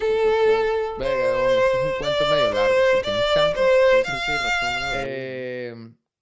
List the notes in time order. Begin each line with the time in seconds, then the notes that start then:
0.00 A4
1.03 C5
2.02 D5
2.52 C5
3.03 D5
3.55 C5
4.04 F5